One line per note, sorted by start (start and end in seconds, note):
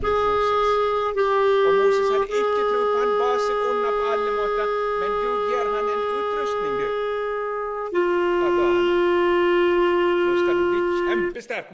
0.02 1.14 G#4
1.14 2.27 G4
2.28 7.91 G#4
7.91 11.31 F4